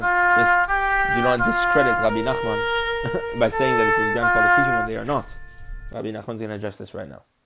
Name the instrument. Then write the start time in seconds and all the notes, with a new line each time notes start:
oboe
0.00 F4
0.67 G4
1.38 F4
2.07 A#4
3.52 A4
4.20 F4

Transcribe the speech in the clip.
just do not discredit Rabbi Nachman by saying that it's his grandfather teaching when they are not. Rabbi Nachman is going to address this right now.